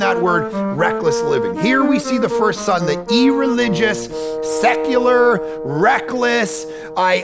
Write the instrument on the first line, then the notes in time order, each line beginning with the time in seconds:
bassoon
0.00 A#3
0.24 A3
0.51 G3
0.76 A3
1.03 A#3
1.54 D#4
1.78 D4
2.03 C4
2.28 A#3
2.54 G#3
2.77 F3
3.06 A#3
3.58 A#2
4.08 D#3